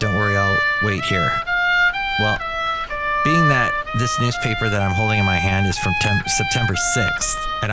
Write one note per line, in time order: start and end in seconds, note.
0.01 0.97 D5
0.97 1.45 E5
1.46 1.92 F5
1.92 2.39 G5
2.39 2.87 E5
2.89 3.85 D5
3.85 4.31 D#5
4.31 4.78 F5
4.78 5.74 G5
5.75 6.23 G#5
6.24 6.72 G5
6.73 7.20 F5
7.20 7.68 D#5